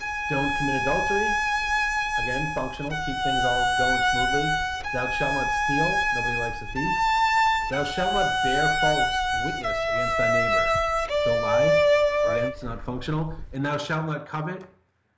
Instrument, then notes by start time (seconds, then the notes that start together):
violin
0.00 G#5
2.89 F#5
4.83 G#5
6.75 A5
7.72 F#5
9.62 E5
11.09 D5